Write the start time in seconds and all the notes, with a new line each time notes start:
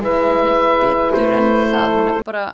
0.00 G#3 E4 B4 E5
1.12 A3 C5
1.67 A4